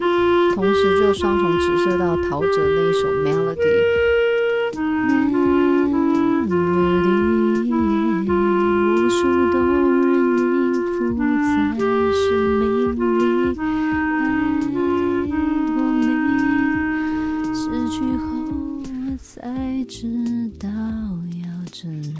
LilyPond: \new Staff \with { instrumentName = "clarinet" } { \time 4/4 \tempo 4 = 102 f'4 g'4 f'2 | g'2 ais'2 | dis'4 f'4 e'4 f'4~ | f'4 e'4 f'2~ |
f'2. d'4 | g'2 f'4 dis'4~ | dis'4 f'4 dis'2~ | dis'1 | }